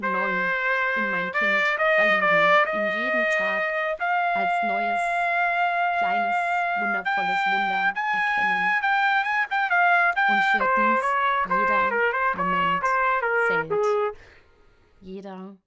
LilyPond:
\new Staff \with { instrumentName = "trumpet" } { \time 4/4 \tempo 4 = 136 c''2. d''4 | dis''4 d''4 dis''2~ | dis''4 f''2.~ | f''1 |
g''2 gis''2 | g''4 gis''8 g''8 f''4 g''4 | c''4 cis''4 c''4 ais'8 c''8 | cis''4 c''4 ais'4 gis'4 | }